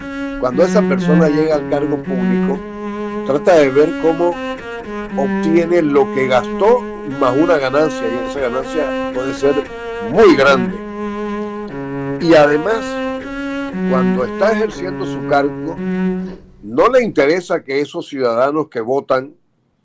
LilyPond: \new Staff \with { instrumentName = "cello" } { \time 4/4 \tempo 4 = 118 cis'4 fis4 f8 dis8 cis4 | fis4 gis2 cis'4~ | cis'8 c'8 ais8 gis8 g4 gis4~ | gis2 cis'4 c'4~ |
c'8 ais8 c'4 cis'8 c'8 ais4 | gis8 fis8 gis2 cis4 | ais4 c'4 cis'4 fis4 | gis4 cis2 fis4 | }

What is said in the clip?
cuando esa persona llega al cargo público, trata de ver cómo obtiene lo que gastó más una ganancia y esa ganancia puede ser muy grande. Y además, cuando está ejerciendo su cargo, no le interesa que esos ciudadanos que votan